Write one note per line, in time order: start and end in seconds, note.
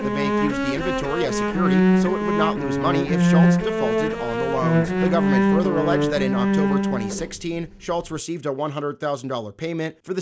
0.00 0.50 G#3
0.50 0.76 C#4
0.79 1.04 C4
1.05 1.28 A#3
1.28 1.53 G#3
1.54 2.05 F#3
2.06 2.56 G#3
2.56 3.07 C#3
3.08 3.60 F3
3.60 4.10 A3
4.10 4.61 A#3
4.61 4.87 E3
4.87 5.12 F#3
5.12 5.62 G3
5.62 6.14 D3
6.15 7.17 G3